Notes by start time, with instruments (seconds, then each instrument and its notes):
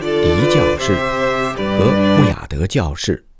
0.00 cello D3, viola F4, violin A4 D5
0.38 violin B4
0.76 cello C3, viola G4, violin C5 E5
1.56 cello G2, violin B4 D5
1.96 viola D4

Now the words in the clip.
黎教士和穆亚德教士、